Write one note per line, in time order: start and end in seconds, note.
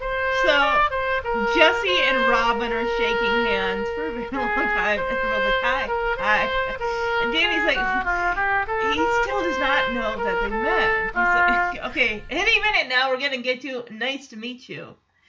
0.00 0.60 C5
0.60 0.90 D5
0.90 1.21 C5
1.24 1.86 A#4
1.86 2.45 C5
2.45 4.30 A#4
4.34 4.96 G#4
4.96 5.87 C5
5.87 6.16 A#4
6.16 6.78 C5
6.79 7.41 A#4
7.42 7.73 G#4
7.74 8.04 F#4
8.04 8.35 F4
8.35 8.66 G4
8.67 8.96 A4
8.96 9.27 A#4
9.27 10.17 C5
10.17 10.48 A#4
10.50 11.12 A4
11.14 11.76 F4